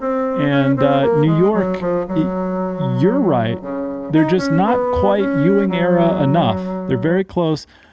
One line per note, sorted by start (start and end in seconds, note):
0.00 0.49 C4
0.49 0.75 C#4
0.76 1.01 C4
1.01 1.26 A#3
1.26 1.51 G#3
1.54 1.79 F#3
1.80 2.06 F3
2.07 3.61 F#3
3.61 4.13 C#3
4.13 4.36 D#4
4.36 4.62 C#4
4.64 5.16 B3
5.17 5.68 C#4
5.68 7.22 F#3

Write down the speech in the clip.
And uh, New York, y- you're right. They're just not quite Ewing era enough. They're very close.